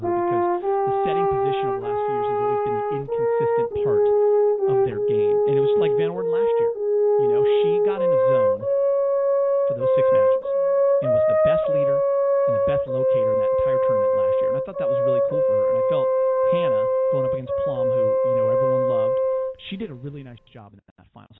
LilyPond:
\new Staff \with { instrumentName = "horn" } { \time 4/4 \tempo 4 = 98 f'4 g'2 gis'4~ | gis'4 ais'4 gis'4. g'8 | gis'2 ais'4 gis'4~ | gis'4 c''4 cis''2 |
c''4 cis''4 dis''4 cis''4~ | cis''4 c''2. | cis''4 c''2.~ | c''8 cis''8 c''2. | }